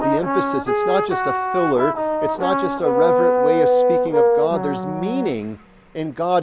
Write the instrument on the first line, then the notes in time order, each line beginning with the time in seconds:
trombone
0.00 D#4
0.23 C#4
0.66 G#4
1.10 F#4
1.77 E4
1.95 D#4
2.40 C#4
2.81 B3
4.10 A#3
4.50 F#3